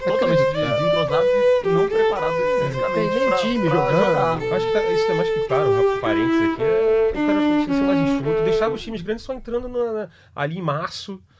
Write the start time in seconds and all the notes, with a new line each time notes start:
0.00 C5
0.54 D5
1.09 B4
1.63 G4
1.90 A4
2.15 B4
2.72 C5
3.54 B4
4.39 A4
5.48 G4
6.05 E4
6.58 A3
7.15 D4
7.68 C#4
8.24 A3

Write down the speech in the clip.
Totalmente inacreditável. desentrosados e não preparados tem fisicamente nem pra, time pra jogando. jogar. Acho que tá- isso é mais que claro, parênteses aqui, é o cara tinha que ser mais enxuto, deixava os times grandes só entrando na- na- ali em março,